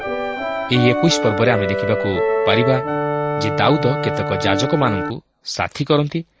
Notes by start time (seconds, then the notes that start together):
0.00 B3 G4 D5 G5
0.37 C#4 E4 E5
0.70 D4 F#4 D5 F#5
1.09 A4
1.40 G3 E5
1.47 B4
2.12 A3 A4 C#5
2.81 D3 D5 F#5
4.41 D4